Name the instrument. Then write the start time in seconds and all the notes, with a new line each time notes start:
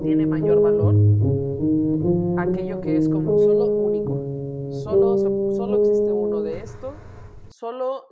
tuba
0.00 D#3
0.41 G#3
0.80 G#2
1.22 C#3
1.58 D#3
2.03 F3
2.44 F#3
2.83 D#3
3.25 G#3
4.05 C#3
4.90 G3
5.66 G#3